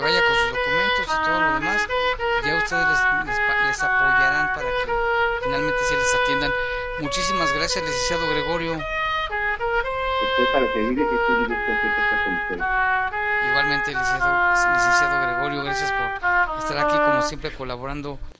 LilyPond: \new Staff \with { instrumentName = "oboe" } { \time 4/4 \tempo 4 = 111 ais'4 b'4 dis'4 gis'8 b'8 | ais'8 gis'8 fis'4 gis'4 fis'4~ | fis'8 b'8 ais'4 b'2~ | b'4 cis''4~ cis''16 b'4.~ b'16~ |
b'16 dis''4 gis'8 ais'8 c''4.~ c''16~ | c''16 ais'4 gis'2 fis'8.~ | fis'16 gis'4. fis'8 f'4.~ f'16~ | f'4 g'4 f'8 dis'8 d'4 | }